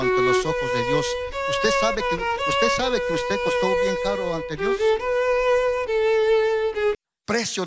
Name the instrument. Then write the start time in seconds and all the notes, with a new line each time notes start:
violin
0.01 F#4
0.43 B4
1.32 C#5
1.97 B4
2.17 A#4
2.38 C#5
2.80 B4
4.57 G4
4.78 A4
4.99 B4
5.86 A4
6.74 G#4